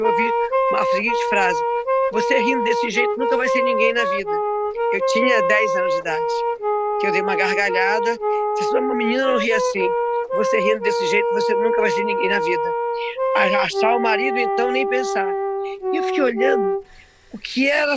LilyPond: \new Staff \with { instrumentName = "saxophone" } { \time 4/4 \tempo 4 = 114 ais'4 c''4 ais'4. c''8 | ais'4. gis'8 ais'8 c''4 cis''8 | gis'4 ais'8 c''2 ais'8~ | ais'8 gis'2 ais'4 gis'8~ |
gis'4. cis''8 b'8 ais'4 c''8~ | c''8 ais'2.~ ais'8~ | ais'4 c''4 g'2~ | g'2 fis'4 g'4 | }